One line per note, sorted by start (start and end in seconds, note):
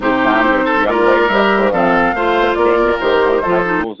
0.00 0.38 C3
0.00 0.85 D#4
0.00 0.65 G4
0.00 0.85 C5
0.42 0.84 C4
0.65 0.86 A4
0.85 1.29 A#3
0.85 1.29 F4
0.85 1.72 A#4
0.85 1.28 D5
1.28 1.71 G3
1.28 1.72 G4
1.28 1.71 E5
1.71 2.13 F3
1.71 2.15 C4
1.71 2.15 A4
1.71 2.54 F5
2.13 2.56 A3
2.13 3.00 F4
2.13 2.58 C5
2.54 2.98 A#3
2.54 3.42 A#4
2.54 2.97 D5
3.00 3.42 D#3
3.00 3.43 G4
3.00 3.84 C5
3.42 3.84 F3
3.42 3.65 F4
3.42 3.84 A4
3.65 3.84 D#4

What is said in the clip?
this time. There was a young lady up for uh, I think Daniel or one of the high schools